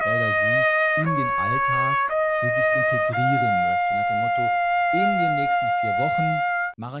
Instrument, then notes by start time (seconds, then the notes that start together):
trumpet
0.00 D#5
1.05 C#5
2.08 D#5
3.12 F5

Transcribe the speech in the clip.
er oder sie in den Alltag wirklich integrieren möchte. Nach dem Motto, in den nächsten vier Wochen mache